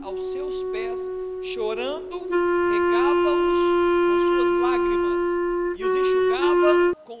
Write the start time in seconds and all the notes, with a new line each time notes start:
0.00 F#4
2.29 F4
5.78 F#4
6.37 F4